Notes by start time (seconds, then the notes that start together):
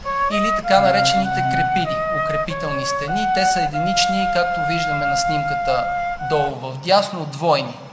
0.03 C#5
0.30 D#5
0.63 F5
1.23 F#5
1.84 D#5
2.49 C#5
3.07 F#5
3.72 F5
6.17 F#5